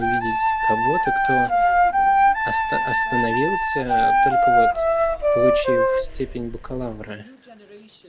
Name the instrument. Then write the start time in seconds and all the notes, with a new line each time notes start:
flute
0.00 G5
0.20 A5
1.05 G5
1.48 F5
1.92 G5
2.33 A5
3.88 G5
4.30 F5
4.74 E5
5.21 D5
5.64 C5